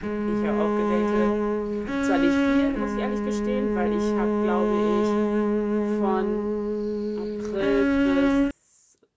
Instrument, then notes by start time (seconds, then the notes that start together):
cello
0.02 G#3
1.87 C#4
2.75 G#3
7.61 C#4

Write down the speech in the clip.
ich habe auch gedatet. Zwar nicht viel, muss ich ehrlich gestehen, weil ich habe, glaube ich, von April bis